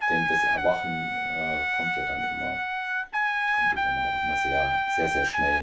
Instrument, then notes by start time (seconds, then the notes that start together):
trumpet
0.00 G#5
0.57 F#5
3.12 G#5
3.75 G5
5.32 G#5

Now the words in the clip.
Denn das Erwachen äh, kommt ja dann immer kommt ja dann auch immer sehr, sehr, sehr schnell,